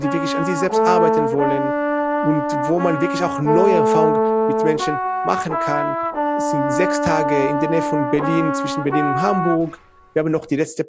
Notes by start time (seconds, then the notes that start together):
0.00 C#4
0.70 A3
1.37 D4
2.77 C#4
3.43 A3
4.79 F#4
5.51 E4
6.14 D4
8.20 C#4
8.91 F#4